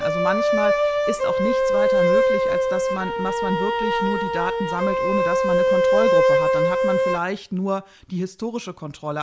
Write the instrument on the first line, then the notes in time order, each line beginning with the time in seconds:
violin
0.00 D5
1.18 C5
2.98 A#4
4.78 C5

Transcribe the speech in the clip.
Also manchmal ist auch nichts weiter möglich, als dass man, dass man wirklich nur die Daten sammelt, ohne dass man eine Kontrollgruppe hat. Dann hat man vielleicht nur die historische Kontrolle.